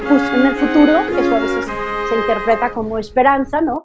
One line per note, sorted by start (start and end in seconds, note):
0.00 0.55 C#4
0.00 0.54 C#4
0.00 1.36 G#4
0.00 0.56 F5
0.54 1.08 C4
0.54 1.08 D#4
0.54 1.11 F#5
1.08 1.65 C#4
1.08 1.36 F4
1.08 1.66 F5
1.37 1.64 F#4
1.37 1.67 A#4
1.65 2.75 G#3
1.65 2.75 G#4
1.65 2.76 C5
1.65 2.76 D#5